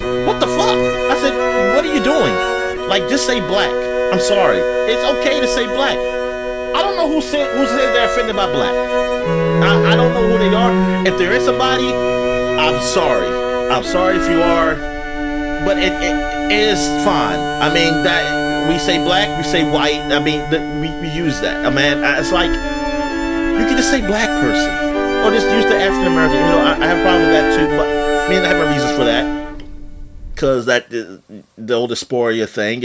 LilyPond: <<
  \new Staff \with { instrumentName = "violin" } { \time 4/4 \tempo 4 = 65 dis''4. e''8 fis''4 dis''4~ | dis''1 | e''4 dis''4 cis''2 | dis''2. e''4 |
fis''1~ | fis''1 | a''4. g''8 fis''4 g''4 | a''4 g''4 fis''2 | }
  \new Staff \with { instrumentName = "violin" } { \time 4/4 b'2 cis''4 b'4~ | b'1 | cis''4 b'2 ais'4 | b'2. a'4~ |
a'1~ | a'1~ | a'2. g'4~ | g'4 a'2. | }
  \new Staff \with { instrumentName = "viola" } { \time 4/4 fis'1~ | fis'1~ | fis'2 gis'4 fis'4~ | fis'2. e'4 |
d'1~ | d'1 | e'8 d'8 e'4 d'2 | c'8 d'8 e'4 d'2 | }
  \new Staff \with { instrumentName = "cello" } { \time 4/4 b,4 b4 ais4 b4~ | b1 | ais4 b4 e4 fis4 | b,2 b4 cis'4 |
d'2 d2~ | d2. d'4 | cis'2 d'4 b4 | c'4 cis'4 d'2 | }
>>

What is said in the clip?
what the fuck? I said what are you doing? Like just say black. I'm sorry. It's okay to say black. I don't know who said who said they're offended by black. I, I don't know who they are. If there is somebody I'm sorry. I'm sorry if you are, but it, it is fine. I mean that we say black, we say white. I mean we we use that. I mean it's like you can just say black person or just use the African American. Even though I, I, have a problem with that too, but I mean I have my reasons for that because that the old dysphoria thing.